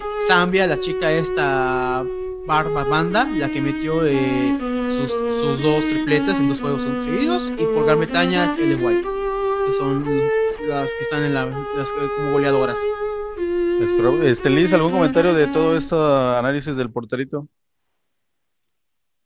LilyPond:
\new Staff \with { instrumentName = "viola" } { \time 4/4 \tempo 4 = 121 gis'4 fis'2.~ | fis'4 gis'4~ gis'16 dis'4.~ dis'16~ | dis'16 cis'4 b4 ais4 dis'8.~ | dis'16 cis'4 b2 a8.~ |
a16 c'8 d'8 e'8 f'8 g'4.~ g'16~ | g'16 a'4 ais'2 gis'8.~ | gis'2. f'4~ | f'4 fis'8 dis'8 c'8 cis'16 dis'16 cis'4 | }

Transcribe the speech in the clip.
Zambia, la chica esta Barba Banda, la que metió eh, sus, sus, dos tripletes en dos juegos seguidos, y por Gran Bretaña, Ellen White, que son las que están en la, las, como goleadoras. Este, Liz, ¿algún comentario de todo este análisis del porterito?